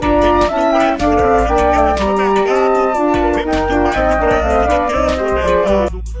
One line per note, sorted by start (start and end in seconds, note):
0.00 0.49 D4
0.00 0.50 F4
0.00 0.48 D5
0.00 0.50 A#5
0.48 0.99 C#4
0.48 0.99 E4
0.48 0.97 E5
0.48 0.71 A5
0.71 0.96 G5
0.98 1.21 D4
0.98 1.47 A4
0.98 2.46 D5
0.98 1.48 F5
1.21 1.46 C4
1.47 1.73 A#3
1.47 1.96 D4
1.47 1.97 G5
1.74 1.96 A3
1.96 2.45 G3
1.96 2.93 G4
1.96 2.46 A#5
2.46 2.97 C4
2.46 2.94 D#5
2.46 3.44 A5
2.93 3.44 D4
2.93 3.43 F4
2.93 3.19 D5
3.21 3.92 A#4
3.43 3.68 D#4
3.43 3.69 D#4
3.43 4.41 G5
3.69 3.93 D4
3.69 3.94 F4
3.92 4.19 C4
3.92 4.17 D#4
3.92 4.66 D#5
4.17 4.43 A#3
4.17 4.41 D4
4.41 4.67 A3
4.41 4.66 C4
4.41 4.90 F5
4.66 4.90 B3
4.66 4.91 D4
4.66 5.15 D5
4.90 5.39 C4
4.90 5.16 D#4
4.90 5.42 D#5
5.16 5.41 G4
5.16 5.66 C5
5.42 5.64 F3
5.42 5.67 G#4
5.42 5.88 D5
5.64 5.88 G3
5.64 5.79 G4
5.64 5.88 B4
5.79 5.88 F4